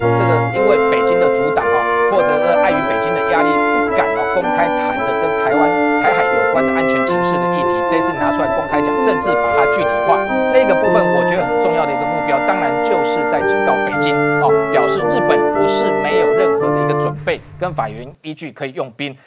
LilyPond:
<<
  \new Staff \with { instrumentName = "trumpet" } { \time 4/4 \tempo 4 = 112 f''2. d''4 | g''2~ g''16 f''4 e''8 fis''16~ | fis''16 g''2 f''4.~ f''16~ | f''16 e''4 a''2~ a''8.~ |
a''4~ a''16 f''4 g''4.~ g''16~ | g''16 a''4 f''2~ f''8.~ | f''4 g''4 f''4 e''4 | d''4 e''2 d''4 | }
  \new Staff \with { instrumentName = "horn" } { \time 4/4 ais'4 c''2 ais'4 | d''4~ d''16 a'2~ a'8.~ | a'16 b'4 a'2 c''8.~ | c''2.~ c''16 e''8.~ |
e''16 a'4 d''2 c''8.~ | c''4~ c''16 ais'2~ ais'8.~ | ais'2 a'4. g'8 | f'4 ais'4 a'2 | }
  \new Staff \with { instrumentName = "trombone" } { \time 4/4 cis'4 c'2 f'4~ | f'8 e'16 d'16 e'4~ e'16 f'4 e'8.~ | e'16 d'4 e'4 d'4 a'8.~ | a'16 g'4 f'2 e'8.~ |
e'16 f'2. dis'8.~ | dis'4~ dis'16 d'2~ d'8.~ | d'2. cis'4 | d'2~ d'8 cis'8 f'4 | }
  \new Staff \with { instrumentName = "tuba" } { \time 4/4 ais,4 a2 ais4 | b4 c'16 cis'4 d'4 cis'8.~ | cis'16 b4 cis'4 d'4 a8 ais16~ | ais16 c'4 f4 f'8 e'8 d'8 cis'16~ |
cis'16 d'8 c'8 ais8 a8 ais8 g8 c'8.~ | c'16 f4 ais2~ ais8.~ | ais4 g4 d4 a4 | ais8 a8 g4 a4 d4 | }
>>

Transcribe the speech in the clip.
这个因为北京的阻挡哈，或者是碍于北京的压力，不敢哦公开谈的跟台湾台海有关的安全情势的议题，这次拿出来公开讲，甚至把它具体化，这个部分我觉得很重要的一个目标，当然就是在警告北京哦，表示日本不是没有任何的一个准备跟法源依据可以用兵。